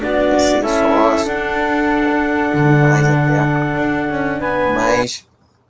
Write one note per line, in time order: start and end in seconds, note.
0.00 0.62 B3
0.00 0.62 D4
0.00 0.61 F#4
0.00 0.62 D5
0.61 1.25 C#4
0.61 1.24 E4
0.61 4.40 A4
0.61 1.25 E5
1.24 5.03 D4
1.24 2.52 D4
1.24 4.41 F#5
2.53 3.77 D3
3.77 4.09 D4
4.09 4.40 C#4
4.40 5.03 B3
4.40 5.03 B4
4.40 5.04 G#5